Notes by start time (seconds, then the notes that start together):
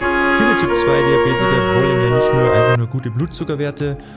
0.00 C#4 F4 G#4 C#5
0.68 A#3 A#4
1.38 F#3 F#4
2.08 D#3 D#5
2.43 C5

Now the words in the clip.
Viele Typ-2-Diabetiker wollen ja nicht nur einfach nur gute Blutzuckerwerte